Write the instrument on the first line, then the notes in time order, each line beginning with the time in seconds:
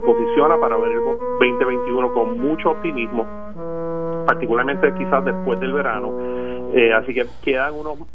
bassoon
0.00 A#3
1.17 B3
2.36 G#3
3.54 E3
4.71 F#3
5.89 B2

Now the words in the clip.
posiciona para ver el 2021 con mucho optimismo, particularmente quizás después del verano. Eh, así que quedan unos